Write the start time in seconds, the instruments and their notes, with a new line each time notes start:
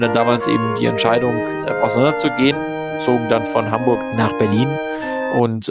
0.00 tuba A#3, trombone D4, horn F4, trumpet A#4
0.17 trombone D#4, trumpet C5
0.39 trombone F4, horn A#4, trumpet C#5
0.62 tuba G#3
0.82 tuba G3, trombone A#3, trumpet D#5
1.01 tuba F3
1.23 tuba D#3, trombone D#4, horn G#4
1.45 horn G4
1.62 tuba G#3, horn C5, trumpet F5
2.06 tuba A#3, trombone D4, horn A#4
2.50 tuba D#3, trombone D#4, trumpet G5
2.89 tuba D#4
3.33 tuba D4
3.72 tuba C4, horn C5, trumpet G#5
4.14 tuba D4, trombone F4, horn A#4
4.55 trombone D#4, tuba D#4, trumpet G5
5.00 tuba C4, horn C5, trumpet A5